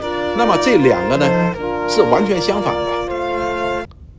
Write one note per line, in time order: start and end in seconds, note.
0.00 0.39 D4
0.00 1.15 F4
0.00 1.15 A#4
0.00 0.78 D5
0.39 0.78 D#4
0.78 1.14 F4
0.78 1.54 C5
1.14 1.53 F3
1.14 1.54 D#4
1.14 1.55 A4
1.54 3.07 A#3
1.54 2.32 D4
1.54 2.33 F4
1.54 2.31 A#4
2.32 3.85 F4
2.32 3.06 A#4
2.32 3.09 D5
3.06 3.85 A3
3.06 3.83 C5
3.06 3.85 F5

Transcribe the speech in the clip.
那么这两个呢是完全相反的，